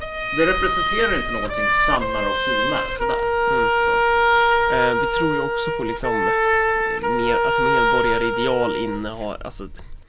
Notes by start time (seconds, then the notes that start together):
0.00 D#5
1.49 D5
2.00 C5
2.99 A#4
6.03 A4
7.01 A#4